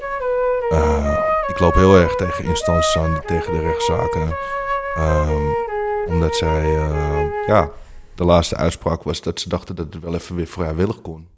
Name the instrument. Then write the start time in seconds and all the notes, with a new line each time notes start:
flute
0.00 C#5
0.20 B4
0.60 A#4
1.02 D#5
1.43 C#5
2.02 B4
2.21 C#5
2.45 A#4
2.60 D#5
3.01 C#5
3.24 G#4
3.46 A#4
4.29 C#5
5.06 C5
5.27 A#4
5.67 G#4
6.09 A#4
6.90 G#4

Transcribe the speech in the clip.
uh, ik loop heel erg tegen instanties aan, tegen de rechtszaken. Um, omdat zij, uh, ja, de laatste uitspraak was dat ze dachten dat het wel even weer vrijwillig kon.